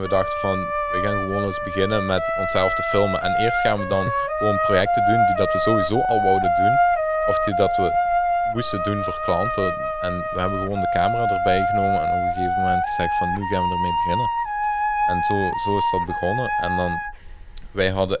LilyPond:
\new Staff \with { instrumentName = "flute" } { \time 4/4 \tempo 4 = 112 d''1 | e''2 f''4 cis''4 | dis''4 f''4 dis''4 fis''4 | f''4 dis''4 f''2 |
dis''1 | f''2. fis''4 | gis''4 ais''2 gis''4~ | gis''4 ais''4 gis''2 | }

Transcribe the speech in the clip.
we dachten van, we gaan gewoon eens beginnen met onszelf te filmen. En eerst gaan we dan gewoon projecten doen die dat we sowieso al wouden doen. Of die dat we moesten doen voor klanten. En we hebben gewoon de camera erbij genomen en op een gegeven moment gezegd van, nu gaan we ermee beginnen. En zo, zo is dat begonnen. En dan wij hadden